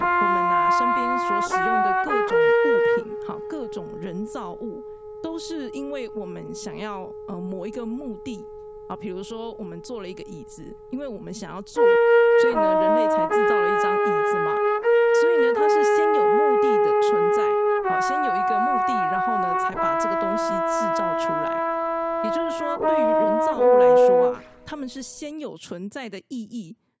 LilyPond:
\new Staff \with { instrumentName = "trombone" } { \time 4/4 \tempo 4 = 79 f'2 fis'8. gis'16 ais'4 | gis'1~ | gis'1~ | gis'2.~ gis'8 ais'8~ |
ais'8 dis'4 gis'2 ais'8~ | ais'8 gis'2. fis'8~ | fis'2 e'2~ | e'2 dis'4 b4 | }